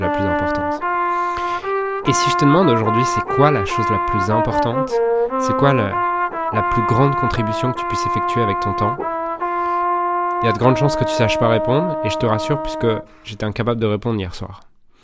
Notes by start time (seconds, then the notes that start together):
0.00 D4
0.80 F4
1.62 G4
2.05 F4
2.61 E4
2.85 F4
3.28 G4
3.69 F4
4.29 D#4
4.49 D4
4.71 C4
4.88 A#3
5.29 C4
5.90 F4
6.32 E4
6.54 F4
7.35 E4
7.76 F4
9.01 E4
9.40 F4
10.60 D#4